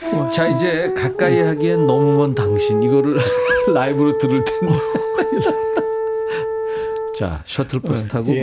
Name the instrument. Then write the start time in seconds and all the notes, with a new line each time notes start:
horn
0.01 E4
0.80 F#4
1.14 G#4
1.56 A4
2.31 G#4
3.11 B4
3.83 A4